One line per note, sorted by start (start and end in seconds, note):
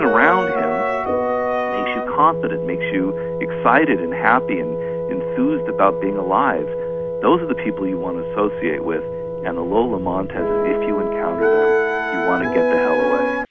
0.00 1.05 A#3
0.00 2.06 F#4
0.00 1.03 C#5
0.00 0.55 F#5
0.55 1.05 E5
1.05 2.10 B3
1.05 11.39 B4
1.05 2.08 D#5
2.06 10.38 E3
2.06 10.34 G#4
2.06 11.39 E5
10.35 11.36 G#3
10.35 12.94 E4
11.36 12.40 A3
11.36 12.42 A4
11.36 12.42 F#5
12.42 13.45 B3
12.42 13.45 B4
12.42 13.45 G#5
12.95 13.45 C#4